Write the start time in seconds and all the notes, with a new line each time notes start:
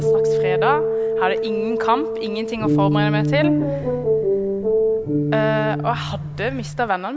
0.00 A3
2.61 D3
3.39 D4
3.61 C#4
3.83 B3
4.03 A3
4.22 G3
4.63 A3
5.06 D3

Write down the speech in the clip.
det straks fredag. Jeg hadde ingen kamp, ingenting å forberede meg til. Uh, og jeg hadde mista vennene